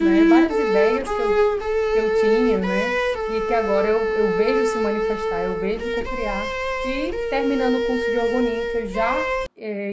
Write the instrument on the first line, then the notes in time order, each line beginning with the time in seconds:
viola
0.00 E4
0.49 A4
1.06 G#4
1.60 A4
2.63 B4
3.14 A4
5.79 A#4
6.05 C5
7.11 A#4
8.94 C5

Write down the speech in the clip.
né, várias ideias que eu, que eu tinha, né, e que agora eu, eu vejo se manifestar, eu vejo co-criar. E terminando o curso de Orgonite, eu já é,